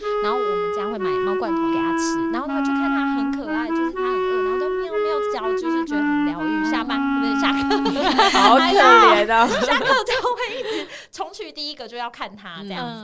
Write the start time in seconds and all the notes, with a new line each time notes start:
0.00 G#4
0.96 F#4
1.43 E4
2.45 C#4
3.42 D#4
3.66 E4
3.92 F#4
4.88 G#4
5.40 F#4
5.60 E4
5.86 D4
6.34 D#4
6.84 C#4
8.07 C4
8.18 A#3
8.30 C4
8.77 F4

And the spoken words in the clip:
然后我们家会买猫罐头给它吃，然后它就看它很可爱，就是它很饿，然后都喵喵叫，就是觉得很疗愈。下班、哦不是下课，好可怜哦。下课就会一直冲去第一个就要看它这样子。